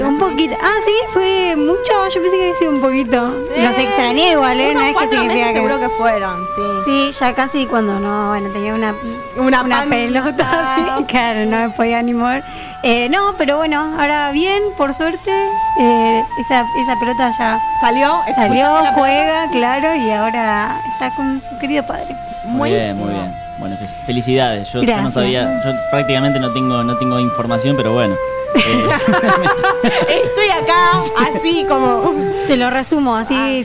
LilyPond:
\new Staff \with { instrumentName = "flute" } { \time 4/4 \tempo 4 = 59 a'4. b'8 c''4 b'4 | a'2 d''4 cis''4~ | cis''2 fis''2~ | fis''2. a''4 |
ais''4 a''4 g''4 a''4~ | a''4 f''2.~ | f''4 e''4 d''4 c''4 | d''8 c''8 b'4 a'4 g'4 | }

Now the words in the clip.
un poquito. Ah, sí, fue mucho. Yo pensé que había sido un poquito. Los Eh, extrañé igual, ¿eh? Unos No es que significa que. seguro que fueron, sí. Sí, ya casi cuando no, bueno, tenía una, Una pelota, sí, claro, no me podía ni mover. Eh, no, pero bueno, ahora bien, por suerte, eh, esa, esa pelota ya Salió, salió, la juega, pelota. claro, y ahora está con su querido padre. Muy bien, muy bien. Bueno, fe- felicidades. Yo, yo no sabía, yo prácticamente no tengo, no tengo información, pero bueno. Eh, Estoy acá, así como. Te lo resumo, así Ah,